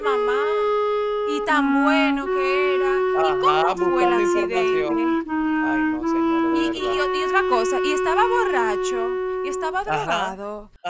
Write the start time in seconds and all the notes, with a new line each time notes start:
0.00 G#4
1.49 C#4
2.22 F#4
3.75 F4
4.49 F#4
4.84 E4
5.25 D#4
5.99 E4
6.76 F#4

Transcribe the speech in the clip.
mamá. Y tan bueno que era. ¿Y cómo fue el accidente? Ay, no, señores, de y, verdad. Y, otra cosa, y estaba borracho, y estaba drogado,